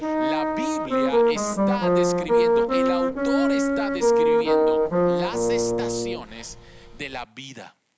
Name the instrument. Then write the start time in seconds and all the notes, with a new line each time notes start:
bassoon
0.00 D#4
0.89 C4
1.11 A#3
1.34 G#3
1.55 G3
1.80 F3
2.27 A#3
2.67 C4
3.15 C#4
3.99 A#3
4.44 D#3
4.90 F3
5.30 A#2